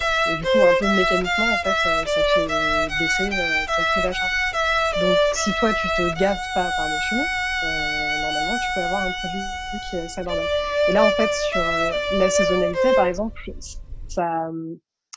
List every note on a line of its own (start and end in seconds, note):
0.00 0.41 E5
0.43 0.82 C5
0.82 1.23 E5
1.24 1.64 F5
1.64 2.05 E5
2.05 2.46 D5
2.48 2.88 E5
2.88 3.30 F#5
3.30 3.67 G5
3.67 4.08 E5
4.12 4.53 F#5
4.53 4.92 E5
4.92 5.33 D5
5.35 6.15 E5
6.15 10.26 F#5
10.29 11.52 D5
11.52 11.91 E5
11.91 12.73 D5
12.73 13.14 C5